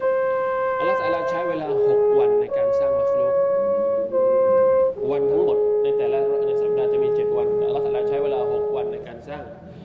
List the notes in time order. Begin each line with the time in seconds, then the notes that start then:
0.00 C5
1.65 G#4
2.48 C#5
4.11 C5
4.96 G#4